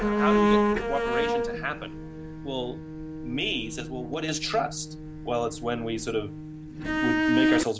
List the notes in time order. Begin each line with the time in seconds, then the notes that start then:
0.00 G#3
0.78 A#3
1.53 D#3
6.85 D#4